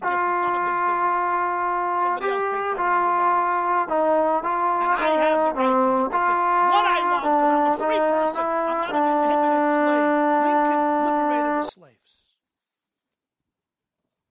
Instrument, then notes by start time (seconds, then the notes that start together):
trombone
0.03 F4
2.20 G4
2.77 F4
3.88 D#4
4.43 F4
4.99 D#4
5.54 C4
6.11 F4
7.22 D4
7.79 D#4
8.34 E4
8.89 D4